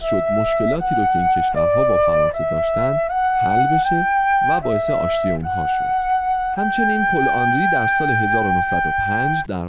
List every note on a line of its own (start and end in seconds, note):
0.00 0.77 E5
0.78 1.54 F#5
1.54 2.31 D5
2.32 3.08 E5
3.08 3.83 F#5
3.83 4.60 G5
4.61 5.38 E5
5.42 6.56 F#5
6.56 9.44 G5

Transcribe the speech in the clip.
شد مشکلاتی رو که این کشورها با فرانسه داشتن حل بشه و باعث آشتی اونها شد. همچنین پل آنری در سال 1905 در